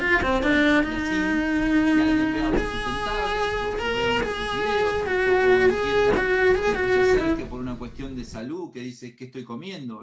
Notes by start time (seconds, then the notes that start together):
0.00 F4
0.22 C4
0.42 D4
0.83 D#4
2.56 G#4
3.79 A#4
4.22 G#4
5.06 F#4
5.69 G#4
6.16 F#4
6.55 G#4
6.75 F#4
7.18 E4